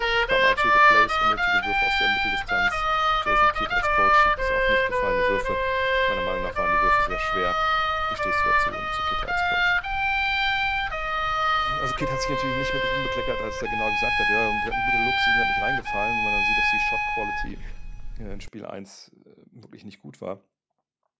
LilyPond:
\new Staff \with { instrumentName = "oboe" } { \time 4/4 \tempo 4 = 110 ais'8 c''8 d''4 dis''8 f''8 g''4~ | g''8 f''8 dis''4 d''8 dis''16 f''16 d''4 | c''4 b'4 c''2 | d''4 dis''2 d''4 |
dis''4 f''4 g''2 | dis''2 c''2~ | c''4 gis''2 g''4~ | g''4 gis''2. | }